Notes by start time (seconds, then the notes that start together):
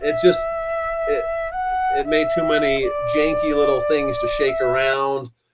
0.00 E5
1.51 F#5
2.03 E5
2.81 D5
4.46 E5